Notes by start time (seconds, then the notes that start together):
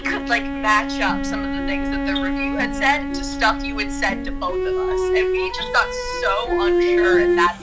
0.00 C#4
4.49 F#4
5.50 B4
6.47 F4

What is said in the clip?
could like match up some of the things that the review had said to stuff you had said to both of us. And we just got so unsure at that